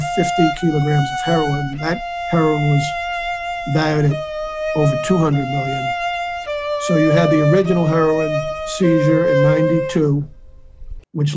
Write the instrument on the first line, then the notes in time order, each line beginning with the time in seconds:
violin
0.00 F5
0.57 F#5
1.78 F5
4.10 D#5
5.32 F5
6.46 D5
7.65 D#5
8.82 C5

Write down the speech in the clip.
50 kilograms of heroin. That heroin was valued at over 200 million. So you had the original heroin seizure in 92, which